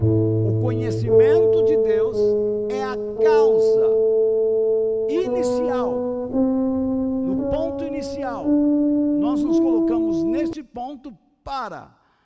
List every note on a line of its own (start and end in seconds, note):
0.00 1.04 A2
1.06 2.11 A3
2.11 3.16 G#3
3.16 5.24 A3
5.24 6.29 B3
6.32 7.37 C4
7.37 8.43 C#4
8.43 9.46 D4
9.46 10.51 E4